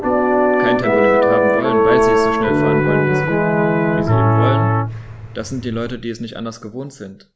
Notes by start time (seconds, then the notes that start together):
0.00 B3 D4 F#4 D5
0.81 G#3 B3 E4 E5
1.21 D5
1.61 A3 C#5
2.43 D3 F#4 B4
2.85 G#3
3.06 F#3
3.24 E3 G#3 E4
4.06 A2 C#4 A4